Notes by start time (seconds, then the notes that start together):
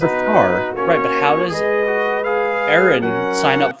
0.00 B3 D#4 F#4 B4
0.75 A#3 C#4 C#5
1.47 G#3 G#4 B4 D#5
1.86 F#4
2.23 G#4 F5
3.00 F#3 C#4 A#4 F#5